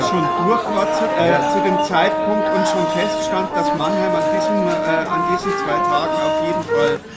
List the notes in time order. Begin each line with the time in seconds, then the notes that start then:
0.00 F4
0.67 D#4
1.26 D4
1.92 D#4
3.51 D4
3.78 D#4
5.09 F4
5.41 G4
5.70 F4
6.01 D#4
6.67 A#4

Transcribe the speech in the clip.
schon durch war zu, äh, zu dem Zeitpunkt und schon feststand, dass Mannheim an, diesem, äh, an diesen zwei Tagen auf jeden Fall